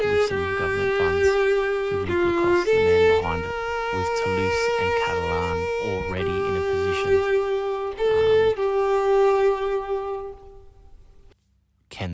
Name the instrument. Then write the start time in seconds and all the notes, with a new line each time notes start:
violin
0.00 G#4
0.29 G4
2.08 F4
2.65 A4
3.22 A#4
6.17 G4
7.97 A4
8.56 G4